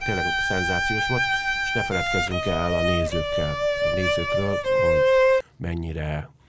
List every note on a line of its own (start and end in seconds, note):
0.00 1.91 G5
1.91 2.29 F5
2.30 3.07 D#5
3.10 4.64 D5
4.64 5.41 C5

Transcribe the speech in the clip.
tényleg szenzációs volt, és ne feledkezzünk el a nézőkkel, a nézőkről, hogy mennyire